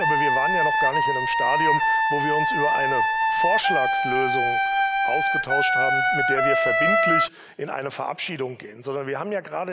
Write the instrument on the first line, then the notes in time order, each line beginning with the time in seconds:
trumpet
0.00 A5
0.92 A#5
1.79 A5
3.63 G5
5.48 F#5
6.36 E5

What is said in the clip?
Aber wir waren ja noch gar nicht in einem Stadium, wo wir uns über eine Vorschlagslösung ausgetauscht haben, mit der wir verbindlich in eine Verabschiedung gehen, sondern wir haben ja gerade